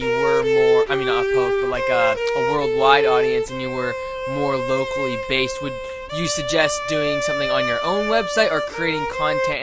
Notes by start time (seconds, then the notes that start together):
0.00 A#4
0.42 A4
0.87 G4
1.74 C5
2.15 A#4
2.59 A4
3.48 C5
6.09 D5
8.72 A#4
9.11 C5